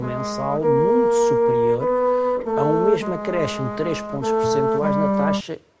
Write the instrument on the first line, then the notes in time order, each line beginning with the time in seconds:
bassoon
0.00 G#3
0.61 A#3
1.78 B3
2.44 A3
2.99 G#3
4.20 A3
4.81 G3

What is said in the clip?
mensal muito superior a um mesmo acréscimo de 3 pontos percentuais na taxa